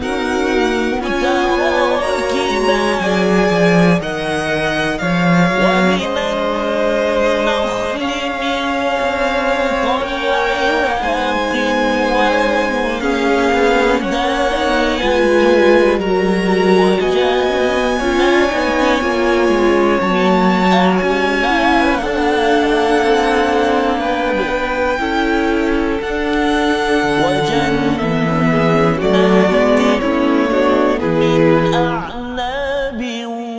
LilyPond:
<<
  \new Staff \with { instrumentName = "violin" } { \time 4/4 \tempo 4 = 60 fis''4 gis''4 ais''4 gis''4 | fis''4 f''4 dis''2 | f''2 g''4 gis''4~ | gis''4 f''4 fis''4 gis''4 |
ais''4 gis''2. | a''4 gis''4 fis''2 | g''2 fis''2 | e''4 d''4 cis''4 b'4 | }
  \new Staff \with { instrumentName = "violin" } { \time 4/4 ais'4 cis''2 d''4 | dis''4 cis''4 c''2 | cis''2. c''4~ | c''4 gis'4 cis''4 b'4 |
ais'4 dis''4 cis''2~ | cis''4.~ cis''16 b'16 a'2 | b'4 a'2.~ | a'8 gis'8 fis'4 e'8 fis'8 gis'4 | }
  \new Staff \with { instrumentName = "viola" } { \time 4/4 fis'4 f'4 fis'4 gis'4 | ais'4 gis'2.~ | gis'2 ais'4 dis'4~ | dis'4 cis'4. dis'8 f'4 |
fis'2 f'8 dis'8 f'4 | fis'4. e'8 d'2~ | d'4 e'4 d'4. cis'8 | b4 a8 b8 cis'8 d'8 e'4 | }
  \new Staff \with { instrumentName = "cello" } { \time 4/4 dis'4 cis'8 b8 ais8 gis8 fis8 f8 | dis4 f8 fis8 gis2 | cis'4 c'4 ais4 gis4~ | gis4 cis'8 b8 ais4 gis4 |
fis4 b4 cis'8 b8 ais8 gis8 | fis4 cis'4 d'4 c'4 | b4 cis'4 d'4 d4 | e4 fis8 gis8 a4 e4 | }
>>